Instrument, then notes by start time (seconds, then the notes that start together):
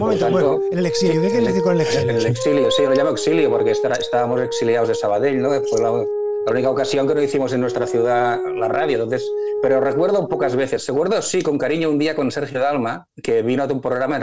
horn
0.00 G4
0.77 A#4
2.35 C5
3.13 G#4
3.95 A#4
5.12 G#4
7.46 F#4
9.06 G#4
10.25 F#4